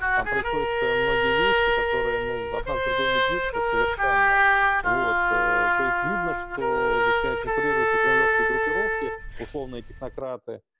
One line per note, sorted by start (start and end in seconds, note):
0.00 0.22 F#4
0.25 0.43 G#4
0.43 2.62 A#4
2.66 3.53 C5
3.53 3.96 A#4
3.97 4.83 G4
4.83 6.58 F4
6.60 7.46 A#4
7.46 9.21 A4